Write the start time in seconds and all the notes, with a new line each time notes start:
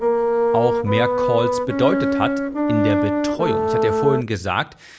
0.00 A#3
0.85 B3
1.66 C#4
2.54 D4
3.38 A3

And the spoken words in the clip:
auch mehr Calls bedeutet hat in der Betreuung. Ich hatte ja vorhin gesagt,